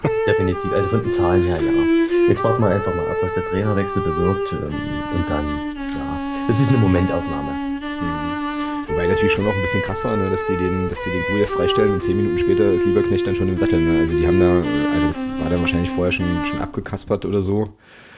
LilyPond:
\new Staff \with { instrumentName = "viola" } { \time 4/4 \tempo 4 = 115 a'4 g'4 f'4 e'4 | f'8 g'8 a'2 g'4~ | g'4 d'2 cis'4~ | cis'2. d'4~ |
d'4 a'4 b'4 a'4~ | a'4 b'4 g'4 f'4~ | f'2 e'4 f'4 | d'4 c'2 d'4 | }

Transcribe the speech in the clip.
Definitiv, also von den Zahlen her, ja. Jetzt warten wir einfach mal ab, was der Trainerwechsel bewirkt ähm, und dann, ja, das ist eine Momentaufnahme. Mhm. Wobei natürlich schon auch ein bisschen krass war, ne, dass die den, dass sie den Grujew freistellen und zehn Minuten später ist Lieberknecht dann schon im Sattel. Ne? Also die haben da, also das war dann wahrscheinlich vorher schon, schon abgekaspert oder so.